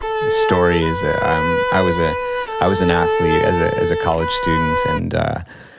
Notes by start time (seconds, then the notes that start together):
0.02 A4
0.81 B4
2.47 A4
4.19 B4